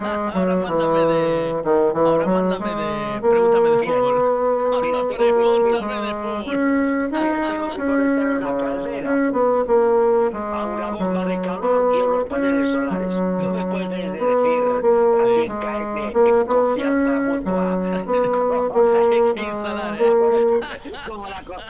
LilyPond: \new Staff \with { instrumentName = "bassoon" } { \time 4/4 \tempo 4 = 93 gis8 fis8 e4. dis8 e8 fis8 | gis4 ais4 b2 | ais4 gis4 cis'4 dis'4 | cis'4 cis4 cis'8 b8 ais4 |
gis4 fis4 b4 cis'4 | fis2 b4 ais4 | gis4 ais8 b8 cis'4 fis4 | b4 ais4 gis4 ais4 | }